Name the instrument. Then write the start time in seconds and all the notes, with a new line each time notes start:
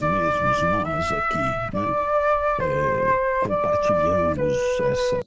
flute
0.00 D5
0.84 E5
1.73 D5
2.60 C5
3.48 D5
4.37 B4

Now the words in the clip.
mesmos, nós aqui, né, é, compartilhamos essa